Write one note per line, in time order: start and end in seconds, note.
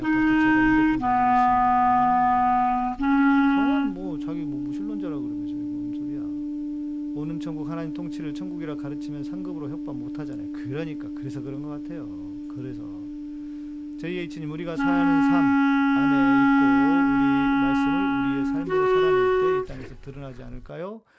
0.00 0.98 D#4
0.98 2.95 B3
2.98 3.94 C#4
3.94 14.76 D4
14.76 18.66 C#4
18.66 19.65 F#4